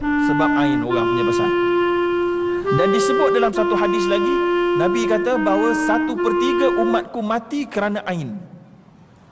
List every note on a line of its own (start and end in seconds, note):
0.01 0.87 D4
0.87 2.63 F4
2.63 3.51 G4
3.53 5.29 F4
5.30 6.14 D#4
6.14 7.02 F4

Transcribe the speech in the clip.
sebab ain orang punya pasal dan disebut dalam satu hadis lagi Nabi kata bahawa satu pertiga umatku mati kerana ain